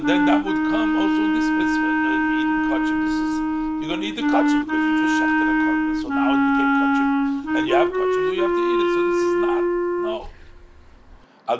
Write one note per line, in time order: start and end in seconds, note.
0.00 0.42 D4
0.42 4.14 D#4
4.18 4.64 D4
4.65 6.05 D#4
6.05 7.43 C#4
7.43 7.66 D#4
7.67 7.89 F4
7.89 8.34 F#4
8.34 10.20 F4